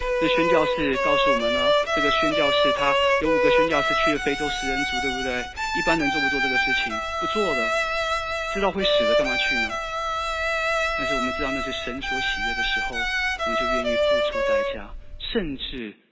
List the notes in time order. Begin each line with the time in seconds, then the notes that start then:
0.00 B4
0.93 C#5
1.39 D5
1.86 E5
2.31 D5
2.76 C#5
3.23 B4
3.70 E5
4.15 F#5
5.56 A5
5.99 G5
6.89 E5
8.79 D5
9.24 G5
9.69 E5
12.02 G5
12.92 F#5
13.38 E5
13.84 D5
14.32 C#5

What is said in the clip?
这宣教士告诉我们呢，这个宣教士他有五个宣教士去了非洲食人族，对不对？一般人做不做这个事情？不做的，知道会死的，干嘛去呢？但是我们知道那是神所喜悦的时候，我们就愿意付出代价，甚至